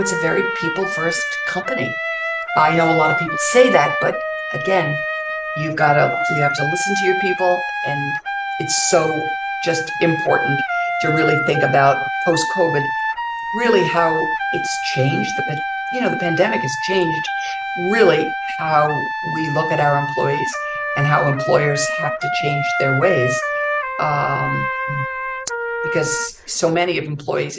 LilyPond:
\new Staff \with { instrumentName = "trumpet" } { \time 4/4 \tempo 4 = 73 ais'4 d''4 e''4 f''4 | d''4 dis''2 f''4 | g''4 gis''4 g''2 | gis''8 g''8 f''4 g''4 a''4 |
ais''4 a''8 g''2~ g''8 | a''4 g''2 a''4~ | a''4 d''4 dis''4 f''4 | dis''8 d''8 c''2 ais'4 | }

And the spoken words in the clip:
it's a very people first company. I know a lot of people say that, but again, you've got to you have to listen to your people, and it's so just important to really think about post COVID, really how it's changed. The you know the pandemic has changed really how we look at our employees and how employers have to change their ways. Um, because so many of employees